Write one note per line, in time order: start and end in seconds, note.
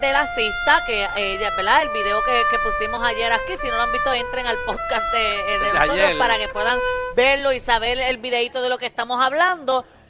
0.00 1.19 F5
1.20 1.79 E5
1.81 2.99 D5
2.99 3.58 C5
3.58 4.17 D5
4.17 4.76 B4
4.76 5.35 E5
5.35 5.94 D5
5.94 6.53 C5
6.54 7.14 B4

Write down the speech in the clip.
de la cista, que ella, ¿verdad? El video que, que pusimos ayer aquí, si no lo han visto, entren al podcast de, eh, de nosotros ayer. para que puedan verlo y saber el videito de lo que estamos hablando.